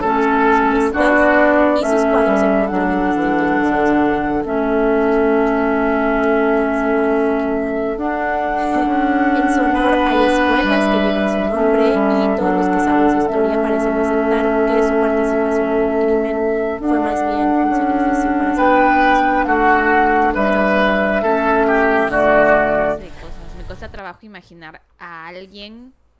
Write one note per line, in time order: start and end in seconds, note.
0.00 0.91 A3
0.00 0.92 C#4
0.00 0.88 A4
0.00 0.92 A4
0.92 1.82 B3
0.92 1.79 D4
0.92 1.81 F#4
0.92 1.82 D5
1.79 2.26 A3
1.79 2.67 C#4
1.79 9.74 A4
1.79 2.67 E5
2.26 2.70 G3
2.67 3.15 F#3
2.67 4.44 D4
2.67 4.43 F#5
3.15 3.59 E3
3.60 4.43 D3
4.43 7.96 A3
4.43 7.97 C#4
4.43 7.98 E5
7.96 8.84 D4
7.96 11.50 D4
7.96 10.62 F#5
8.85 9.74 C#4
9.74 10.63 B3
9.74 11.50 B4
10.63 11.51 G3
10.63 12.40 E5
11.50 11.93 A3
11.50 12.38 C#4
11.50 18.56 A4
11.93 12.37 G3
12.38 12.83 F#3
12.38 13.26 D4
12.38 13.27 F#5
12.85 13.29 D3
13.27 16.79 A3
13.27 16.80 C#4
13.27 16.80 E5
16.79 17.67 D4
16.79 21.24 D4
16.79 18.56 F#5
17.69 18.57 C#4
18.56 19.46 B3
18.56 19.44 B4
18.56 19.44 G5
19.44 20.34 A3
19.44 20.34 F#4
19.44 20.32 F#5
20.34 21.22 G3
20.34 21.22 B4
20.34 22.11 E5
21.22 22.08 A3
21.22 22.09 C#4
21.22 21.66 A4
21.67 22.10 G4
22.08 22.96 D3
22.08 22.97 A3
22.08 22.99 F#4
22.08 22.99 D5